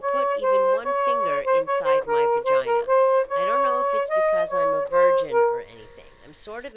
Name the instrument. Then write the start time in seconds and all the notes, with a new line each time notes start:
saxophone
0.00 C#5
0.40 C5
0.82 C#5
1.44 C5
1.64 C#5
1.83 C5
2.05 A#4
2.43 C5
2.64 A#4
2.86 C5
3.27 C#5
4.07 D#5
4.47 C#5
4.90 C5
5.27 A#4